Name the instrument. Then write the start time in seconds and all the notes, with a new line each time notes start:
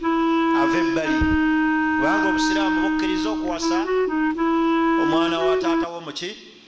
clarinet
0.00 E4
1.01 D#4
3.58 E4
3.83 F#4
4.07 D#4
4.34 E4
5.37 F#4
5.61 E4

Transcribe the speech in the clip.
ava ebbali. Kubanga obusiraamu bukkiriza okuwasa omwana wa taatawo muki